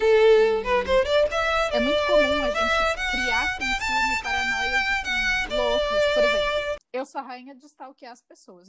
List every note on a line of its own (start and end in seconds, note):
0.00 0.63 A4
0.63 0.84 B4
0.86 1.05 C5
1.05 1.26 D5
1.31 1.70 E5
1.70 2.54 D5
2.54 2.96 E5
2.96 3.59 F#5
3.60 3.79 G5
3.79 4.22 A5
4.24 5.04 G5
5.04 5.46 F#5
5.49 6.76 D5